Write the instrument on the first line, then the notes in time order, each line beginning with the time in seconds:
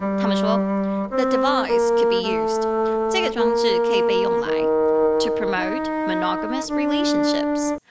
bassoon
0.00 G3
1.10 C4
1.67 A#3
2.22 A3
3.35 A#3
4.44 D#3
5.56 D#4
6.67 D4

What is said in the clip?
他们说, the device could be used, 这个装置可以被用来 to promote monogamous relationships,